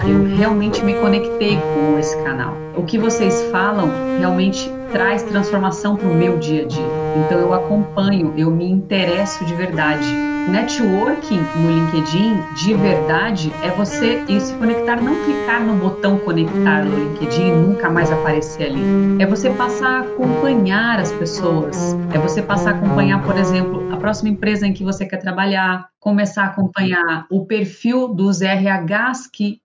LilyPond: \new Staff \with { instrumentName = "double bass" } { \time 4/4 \tempo 4 = 80 g8 gis8 ais4 dis2 | ais4 c'4. ais8 gis4 | ais4 dis2. | dis'4 d'2 dis'4~ |
dis'4 dis4 dis'8 d'8 c'8 ais8 | gis2 g8 gis8 ais4 | dis4 g4 gis4 dis4 | gis8 fis8 f8 dis8 f8 cis8 fis4 | }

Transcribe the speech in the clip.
Eu realmente me conectei com esse canal. O que vocês falam realmente traz transformação para o meu dia a dia. Então eu acompanho, eu me interesso de verdade. Networking no LinkedIn, de verdade, é você ir se conectar, não clicar no botão conectar no LinkedIn e nunca mais aparecer ali. É você passar a acompanhar as pessoas é você passar a acompanhar, por exemplo, a próxima empresa em que você quer trabalhar, começar a acompanhar o perfil dos RHs que